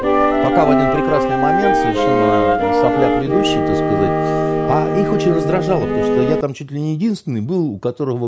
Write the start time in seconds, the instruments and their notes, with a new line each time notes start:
0.00 tuba B3, viola D4, saxophone G4, flute D5
0.31 flute E5
0.51 flute F5
0.63 tuba C4, viola C4, flute E5
0.94 flute C5
1.29 flute G5
1.60 tuba A#3, viola D#4
1.93 tuba G#3, saxophone C5, flute F5
2.58 tuba A#3, viola D4, saxophone A#4
2.90 saxophone G#4
3.22 tuba D#3, viola A#3, saxophone G4, flute D#5
5.81 tuba G#3, viola B3, saxophone G#4